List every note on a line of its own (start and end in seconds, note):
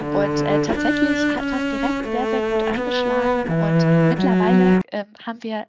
0.00 0.69 D3
0.75 1.38 D4
1.38 2.04 C#4
2.04 2.73 A3
2.76 3.45 B3
3.48 4.17 E3
4.18 4.82 F#3